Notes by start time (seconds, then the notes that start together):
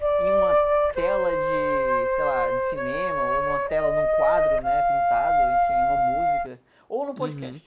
0.00 D5
0.95 C5
2.76 C#5
3.68 D#5
4.62 F5